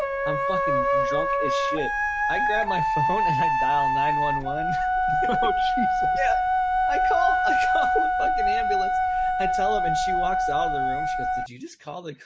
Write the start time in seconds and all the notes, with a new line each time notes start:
0.00 C#5
1.76 G#5
2.65 A5
4.43 F#5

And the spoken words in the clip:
I'm fucking drunk as shit. I grab my phone and I dial 911. oh Jesus! Yeah. I call, I call the fucking ambulance. I tell him, and she walks out of the room. She goes, "Did you just call the?